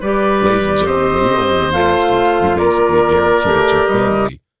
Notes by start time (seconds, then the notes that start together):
0.00 G3 G4 B4 D5
0.85 C4 C5 D#5
1.72 A3 F4 F5
2.57 A#3 A#4 D5
3.43 A3 G4
3.86 G3 D#5